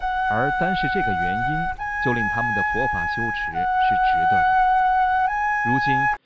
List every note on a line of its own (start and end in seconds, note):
0.00 1.74 F#5
1.78 3.53 G#5
3.53 5.27 F#5
5.27 6.15 G#5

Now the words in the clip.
而单是这个原因，就令他们的佛法修持是值得的。如今，